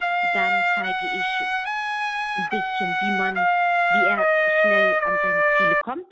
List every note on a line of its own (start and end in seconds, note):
0.00 0.83 F5
0.83 1.65 F#5
1.65 2.48 G#5
2.50 3.34 F#5
3.35 4.17 F5
4.17 5.00 D#5
5.00 5.81 D5